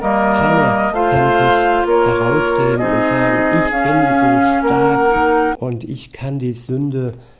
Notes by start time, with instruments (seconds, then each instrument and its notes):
0.00 bassoon G3, clarinet A#3, oboe A#4, flute D#5
0.90 bassoon A3, clarinet F4, oboe C5, flute F5
1.85 bassoon A#3, oboe A#4, flute C#5
2.76 bassoon C4, clarinet D#4, oboe G#4, flute D#5
3.70 bassoon C#4, clarinet C#4, flute F5
4.61 bassoon A#3, oboe A#4, flute F#5
5.08 clarinet D#4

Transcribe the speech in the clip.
Keiner kann sich herausreden und sagen, ich bin so stark und ich kann die Sünde